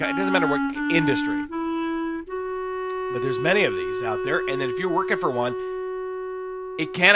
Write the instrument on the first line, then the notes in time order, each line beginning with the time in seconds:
clarinet
0.00 C#4
0.73 D4
1.48 E4
2.26 F#4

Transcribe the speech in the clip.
it doesn't matter what industry, but there's many of these out there. And then if you're working for one, it can